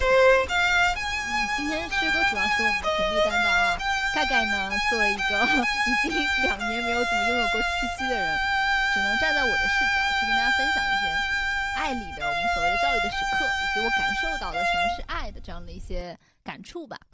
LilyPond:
\new Staff \with { instrumentName = "violin" } { \time 4/4 \tempo 4 = 128 c''4 f''4 gis''2 | g''4 gis''4 dis''4 f''4 | g''2 gis''4 g''4 | gis''4 g''4 f''2~ |
f''4 g''2.~ | g''1~ | g''2 f''2 | g''2. f''4 | }